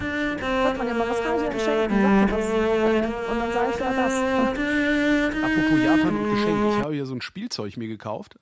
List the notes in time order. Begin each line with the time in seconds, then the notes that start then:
0.00 D4
0.41 C4
0.75 A#3
1.52 A3
1.89 G3
2.31 A3
3.03 A#3
3.79 C4
4.56 D4
5.32 D#4
6.08 G#3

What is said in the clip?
Ja, stimmt. Hört man ja mal, was kann ich dir denn schenken? Sag doch was. Äh, und dann sage ich ja das. Apropos Japan und Geschenk. Ich habe hier so ein Spielzeug mir gekauft.